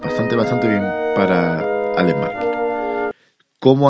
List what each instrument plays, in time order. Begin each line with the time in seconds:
0.00 tuba B3, trombone D#4, horn G#4, trumpet D#5
0.42 trumpet F5
0.79 tuba A#3, horn A#4, trumpet F#5
1.56 tuba G#3, horn B4, trumpet F5
2.34 tuba A#3, trombone D4, horn A#4
2.77 horn G#4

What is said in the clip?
bastante, bastante bien para Alex Márquez. ¿Cómo